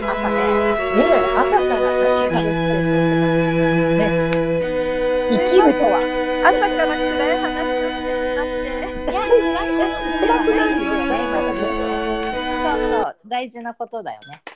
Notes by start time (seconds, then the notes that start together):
0.00 G#3 G#4 B4 E5
0.76 A#3 F#4 C#5
1.54 B3 B4 D#5
2.29 E3 E4 G#5
4.60 B3 D#4 F#5
9.20 E4 G#5
9.26 E4
10.01 D#4
10.77 C#4 C#5
11.17 B3
11.54 A3 F#5
12.31 B3 D#4 B4
12.72 A4